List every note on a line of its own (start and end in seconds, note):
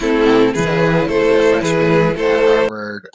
0.00 0.54 A3
0.00 0.55 C4
0.00 0.52 E4
0.00 0.53 A4
0.52 1.06 E3
0.52 2.69 E4
0.52 1.06 G#4
0.52 1.08 B4
1.06 1.60 A3
1.06 1.61 A4
1.06 1.60 C5
1.60 2.15 E3
1.60 2.15 G#4
1.60 2.14 B4
2.15 2.69 A3
2.15 2.69 A4
2.15 2.69 C5